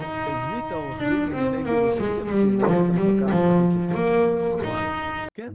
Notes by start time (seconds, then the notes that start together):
0.00 D#4
0.98 D4
1.32 C4
1.65 A#3
1.98 G#3
2.29 G3
2.67 F3
2.96 G3
3.31 F3
3.94 A#3
4.63 D#4